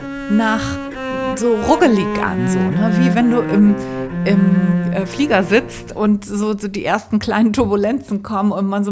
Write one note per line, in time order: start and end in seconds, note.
0.00 0.91 C#4
0.94 1.37 C4
1.37 1.82 A#3
1.82 2.26 G#3
2.26 2.72 F#3
2.74 3.17 F3
3.17 3.63 D#3
3.64 4.10 C3
4.10 5.00 F3
5.00 5.91 A#2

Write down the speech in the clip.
nach so ruggelig an, so, ne? wie wenn du im, im äh, Flieger sitzt und so, so die ersten kleinen Turbulenzen kommen und man so